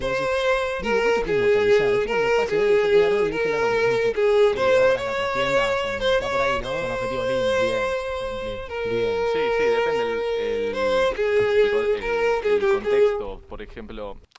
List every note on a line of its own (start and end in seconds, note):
0.00 0.82 C5
0.82 1.24 A#4
1.27 2.06 G#4
2.06 2.48 A#4
2.49 3.31 G#4
3.31 4.14 A#4
4.15 4.56 G#4
4.56 4.97 C5
4.97 6.00 C#5
6.00 6.20 C5
6.20 6.62 C#5
6.63 8.68 C5
8.68 10.73 A#4
10.73 11.14 C5
11.15 11.98 G#4
12.01 12.42 A#4
12.43 12.60 G#4
12.60 12.81 G4
12.84 13.25 G#4